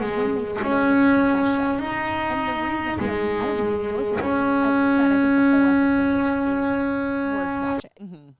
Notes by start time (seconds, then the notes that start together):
0.00 G#3
0.62 C#4
1.78 D#4
2.99 G#3
4.19 C#4